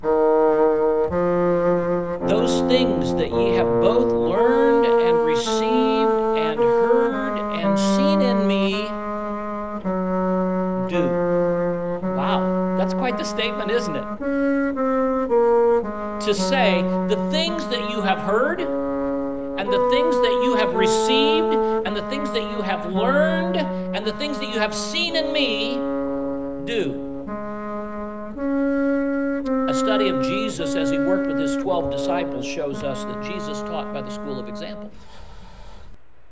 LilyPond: \new Staff \with { instrumentName = "bassoon" } { \time 4/4 \tempo 4 = 55 dis4 f4 f,4 ais,4 | ais4 a4 ais8 gis8 g4 | gis4 fis4 f4 fis4 | gis4 cis'8 c'8 ais8 gis8 fis4 |
gis4 cis4 b4 a4 | gis4 fis4 gis4 cis4~ | cis4 gis4 cis'4 c'4 | cis'4 cis4 gis2 | }